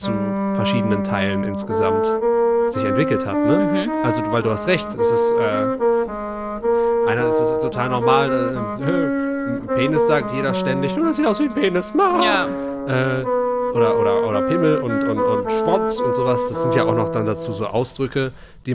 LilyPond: \new Staff \with { instrumentName = "bassoon" } { \time 4/4 \tempo 4 = 109 g2. a4 | ais4 c'4 d'4 dis'4 | gis4 ais4 c'8 ais8 gis4 | ais4 dis4 gis8 ais8 c'8 gis8 |
cis'4. c'8 ais8 gis8 fis4 | gis2 cis2 | b4 ais4 c'4 cis'8 b8 | a4 b4 e2 | }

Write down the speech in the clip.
zu verschiedenen Teilen insgesamt sich entwickelt hat, ne? Mhm. Also, weil du hast recht, es ist, äh, einer, es ist total normal, äh, ein Penis sagt jeder ständig, oh, das sieht aus wie ein Penis, ma! Ja. äh, oder, oder, oder Pimmel und, und, und Schwanz und sowas, das sind ja auch noch dann dazu so Ausdrücke, die